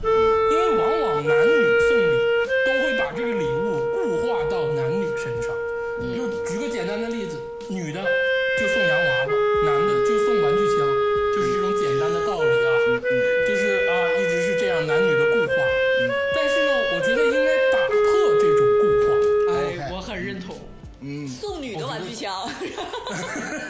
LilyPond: \new Staff \with { instrumentName = "clarinet" } { \time 4/4 \tempo 4 = 97 a'2 ais'2 | c''4 ais'2.~ | ais'1~ | ais'4 c''2 gis'4~ |
gis'1 | ais'4 b'2. | ais'4 c''4 cis''4. c''16 ais'16 | c''4 gis'2. | }